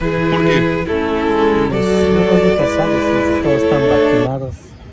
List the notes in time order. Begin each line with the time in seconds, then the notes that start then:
0.00 E3 E4 G#4 B4
0.85 A3 C#4 E4 A4
1.27 G#3
1.71 F#3 F#4 A4 D5
2.56 G#3 E4 B4
3.42 A3 A4 C#5
3.83 D4